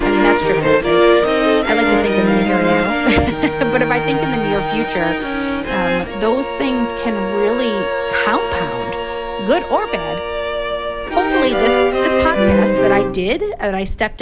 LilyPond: <<
  \new Staff \with { instrumentName = "violin" } { \time 4/4 \tempo 4 = 146 ais'4. c''8 d''4 dis''4 | f''4 dis''8 f''2~ f''8 | g''1~ | g''4.~ g''16 gis''4 ais''4~ ais''16~ |
ais''1~ | ais''1~ | ais''2. g''4 | f''4 dis''4 d''8 c''4. | }
  \new Staff \with { instrumentName = "violin" } { \time 4/4 f'4 g'8 a'8 ais'4. a'8 | ais'2 c''4 ais'4~ | ais'1~ | ais'4.~ ais'16 c''4 cis''4~ cis''16~ |
cis''1~ | cis''1 | d''2. ais'8 c''8 | d''4 c''4 b'4 g'4 | }
  \new Staff \with { instrumentName = "viola" } { \time 4/4 d'4 dis'4 f'4 dis'4 | d'4 dis'2 d'4 | dis'1~ | dis'2~ dis'8. f'4~ f'16~ |
f'1~ | f'1~ | f'2. g'4~ | g'2 f'8 dis'4. | }
  \new Staff \with { instrumentName = "cello" } { \time 4/4 ais4 dis4 ais4 c'4 | ais8 gis8 g4 gis4 ais4 | dis2.~ dis8. dis'16~ | dis'8. cis'4 c'4 ais4~ ais16~ |
ais1~ | ais1~ | ais2. dis'4 | b4 c'4 g4 c4 | }
>>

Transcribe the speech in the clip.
I mean, that's dramatic, right? I like to think in the here and now. but if I think in the near future, um, those things can really compound, good or bad. Hopefully, this this podcast that I did, that I stepped